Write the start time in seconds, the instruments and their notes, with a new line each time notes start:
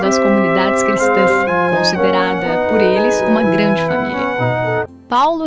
0.00 tuba C4, trombone G4, horn C5, trumpet E5
0.98 tuba G#3, trombone C4, trumpet F5
1.26 tuba G3
1.46 tuba F3, trombone F4, trumpet G#5
1.71 trombone D#4
1.94 tuba A#3, trombone C#4, horn C#5, trumpet F#5
2.43 tuba B3, trombone D#4, horn B4
2.68 tuba A3
2.92 tuba G#3, trumpet G#5
3.18 tuba F#3
3.41 tuba E3, trombone E4
3.88 tuba B3, trumpet F#5
4.12 trombone C#4
4.38 tuba B2, trombone D#4
4.63 horn A4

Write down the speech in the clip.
das comunidades cristãs, considerada por eles uma grande família. Paulo